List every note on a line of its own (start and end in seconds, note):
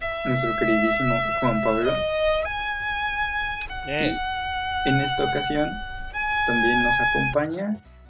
0.01 1.84 E5
1.84 2.45 D#5
2.45 3.67 G#5
3.69 6.13 F#5
6.13 7.34 G#5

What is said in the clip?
nuestro queridísimo Juan Pablo. Eh. Y en esta ocasión también nos acompaña